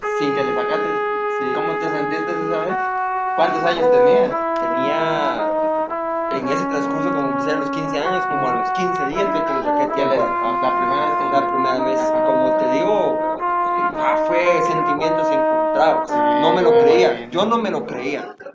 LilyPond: \new Staff \with { instrumentName = "trombone" } { \time 4/4 \tempo 4 = 112 gis'1~ | gis'4 fis'2 b4 | e'2 dis'4 e'4 | cis'2. fis'4~ |
fis'4 e'4 d'8 e'8 f'4~ | f'2 dis'2~ | dis'4 f'4 dis'4 f'4 | dis'2 d'4 ais4 | }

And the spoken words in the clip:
Sí. Que le sacaste. Sí. ¿Cómo te sentiste esa vez? ¿Cuántos años tenías? Tenía en ese transcurso, como empecé a los 15 años, como a los 15 días fue que le saqué tiempo. le- a- la primera vez que la primera vez. Ajá. Como te digo, ah, fue sentimientos encontrados. Sí, no me lo creía. Yo no me lo creía.